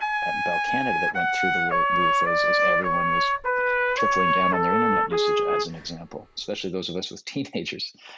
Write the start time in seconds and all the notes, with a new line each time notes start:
0.00 G#5
1.14 F#5
1.70 C#5
2.26 D5
2.83 C#5
3.44 B4
3.96 C#5
4.53 A4
5.11 G#4